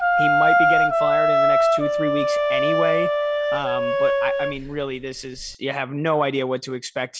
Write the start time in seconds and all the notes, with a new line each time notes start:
0.00 F5
0.89 E5
1.79 D5
3.64 C#5